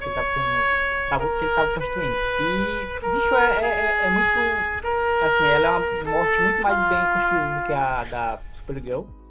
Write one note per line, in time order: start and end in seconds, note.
0.00 1.18 C#5
1.18 1.79 A#4
1.79 3.00 B4
3.02 3.61 A#4
3.61 4.82 G#4
4.83 6.04 A#4
6.05 6.66 A4
6.66 7.87 F4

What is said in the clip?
que ele tava sendo. Tava, que ele tava construindo. E, bicho, é, é, é, é muito. Assim, ela é uma morte muito mais bem construída do que a da Supergirl.